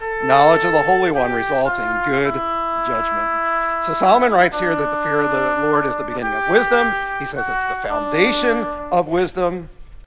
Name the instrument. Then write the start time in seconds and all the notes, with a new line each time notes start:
oboe
0.00 A4
1.13 G4
1.64 F4
2.23 E4
4.50 D4
6.21 G4
7.35 F#4
7.87 D4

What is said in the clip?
Knowledge of the Holy One results in good judgment." So Solomon writes here that the fear of the Lord is the beginning of wisdom. He says it's the foundation of wisdom.